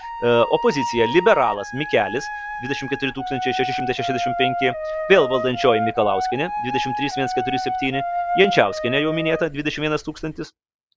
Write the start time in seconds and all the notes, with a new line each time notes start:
0.00 A#5
1.55 G#5
3.15 F#5
3.95 F5
4.72 D#5
5.52 F5
5.93 F#5
6.31 G#5
7.10 F#5
7.91 F5
8.65 D#5